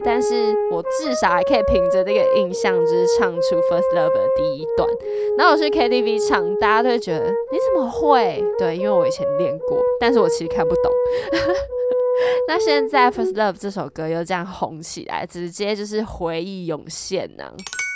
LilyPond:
\new Staff \with { instrumentName = "horn" } { \time 4/4 \tempo 4 = 144 gis'2 c''8 dis''8 cis''4~ | cis''4 c''4 ais'2 | c''2. ais'4 | gis'1~ |
gis'4 ais'4 c''4 ais'4 | gis'8 ais'8 c''4 cis''4 b'4 | ais'4 b'2 cis''4 | b'2 a'4 gis'8 fis'8 | }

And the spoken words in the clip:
但是我至少还可以凭着那个印象，就是唱出《First Love》的第一段。然后我去 KTV 唱，大家都会觉得你怎么会？对，因为我以前练过，但是我其实看不懂。那现在《First Love》这首歌又这样红起来，直接就是回忆涌现呢、